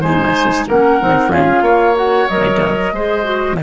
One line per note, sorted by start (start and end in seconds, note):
0.00 0.65 G#3
0.00 0.68 D#4
0.00 0.65 C5
0.00 0.66 G#5
0.67 1.00 A#3
0.67 1.00 C#4
0.67 1.31 A#4
0.67 1.31 F#5
1.00 1.30 C4
1.00 1.30 D#4
1.30 1.61 C#4
1.30 1.94 F4
1.30 1.63 G#4
1.30 1.96 F5
1.61 2.26 A#3
1.61 2.92 C#5
1.94 2.27 F#4
1.94 2.28 F#5
2.28 2.92 F#3
2.28 2.94 A#4
2.28 3.56 D#5
2.92 3.56 G#3
2.92 3.23 G#4
2.92 3.56 C5
3.23 3.55 F#4